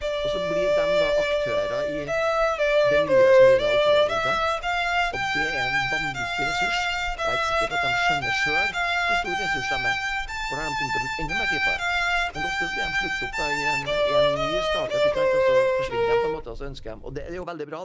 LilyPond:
\new Staff \with { instrumentName = "violin" } { \time 4/4 \tempo 4 = 117 d''1 | e''4 d''4 c''4 d''4 | e''4 f''4 g''2 | f''2 e''4 f''4 |
g''4 f''4 g''2 | a''2 g''4 f''4 | g''2 a''4 d''4 | dis''4 d''8 c''4. ais'4 | }